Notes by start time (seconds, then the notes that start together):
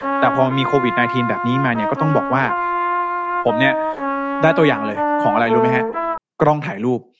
0.01 C#4
0.49 F4
1.74 D#4
1.95 C#4
2.47 F4
3.47 D#4
3.97 C#4
4.94 D4
5.44 A3
5.93 E4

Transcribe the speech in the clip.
แต่พอมีโควิด -19 แบบนี้มาเนี่ยก็ต้องบอกว่า ผมเนี่ยได้ตัวอย่างเลยของอะไรรู้ไหมฮะกล้องถ่ายรูป